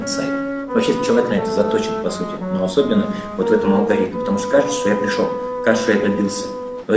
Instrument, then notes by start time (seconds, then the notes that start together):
bassoon
0.00 C#4
0.67 B3
1.36 A3
2.05 G#3
2.39 F#3
2.75 G#3
3.39 A#3
4.11 B3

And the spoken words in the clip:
инсайт. Вообще человек на это заточен, по сути, но особенно вот в этом алгоритме, потому что кажется, что я пришел, кажется, что я добился. Вот